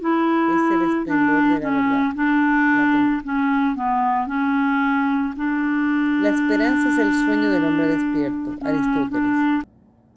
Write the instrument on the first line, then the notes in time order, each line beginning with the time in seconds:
clarinet
0.00 E4
1.06 D4
1.59 C#4
2.15 D4
3.23 C#4
3.75 B3
4.27 C#4
5.36 D4
8.58 C#4
9.09 D4